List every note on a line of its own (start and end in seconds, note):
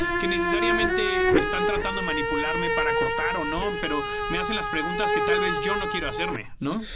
0.00 0.88 F4
0.88 1.33 F#4
1.37 1.81 G#4
1.81 3.62 A#4
3.62 6.34 G#4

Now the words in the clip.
que necesariamente están tratando de manipularme para cortar o no, pero me hacen las preguntas que tal vez yo no quiero hacerme, ¿no?